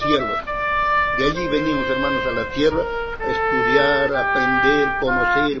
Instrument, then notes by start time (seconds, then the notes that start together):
oboe
0.00 D5
0.18 E5
0.46 D5
1.34 C5
2.69 A#4
3.19 A4
4.12 G4
5.06 F4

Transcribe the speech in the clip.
cielos. De allí venimos, hermanos, a la tierra estudiar, aprender, conocer,